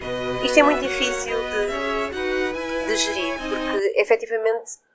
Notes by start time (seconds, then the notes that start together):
0.00 B2 F#4 B4 D#5
0.41 B3
0.62 E5
0.83 A#3 C#5 F#5
1.27 B3 B4 D#5
1.67 C#4 G#4 C#5 E5
2.10 D#4 F#4 B4 F#5
2.53 E4 G#5
3.17 C#5
3.38 C4 D#4 D#5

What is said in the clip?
Isto é muito difícil de de gerir, porque efetivamente